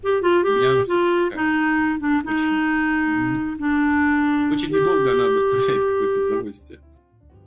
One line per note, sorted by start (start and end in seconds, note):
0.03 0.22 G4
0.22 0.43 F4
0.43 0.86 G4
0.86 1.31 F4
1.34 1.99 D#4
1.99 2.22 D4
2.23 3.57 D#4
3.58 4.69 D4
4.69 6.44 G4